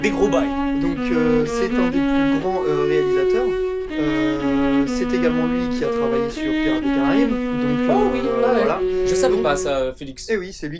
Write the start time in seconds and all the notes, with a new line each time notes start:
0.00 C#4
0.96 B3
1.46 A#3
1.69 B3
1.92 C#4
2.41 F#4
3.90 D#4
4.41 C#4
4.86 B3
5.82 A#3
6.36 D#4
6.82 C#4
7.29 B3
8.24 A#3
8.75 F#3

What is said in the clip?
des gros bails. Donc euh, c'est un des plus grands euh, réalisateurs. Euh, c'est également lui qui a travaillé sur Pirates des Caraïbes. Donc Oh euh, oui, ah ouais. voilà. Je savais Donc- pas ça, Félix. Et oui, c'est lui